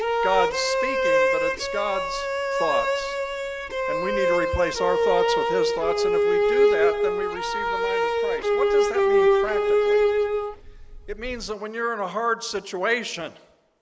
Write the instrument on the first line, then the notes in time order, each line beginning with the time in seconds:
violin
0.00 A#4
0.51 C5
1.59 C#5
3.70 C5
4.74 A#4
5.79 G#4
7.34 A#4
8.42 G#4
8.94 G4
9.48 G#4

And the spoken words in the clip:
God's speaking, but it's God's thoughts. And we need to replace our thoughts with His thoughts. And if we do that, then we receive the mind of Christ. What does that mean practically? It means that when you're in a hard situation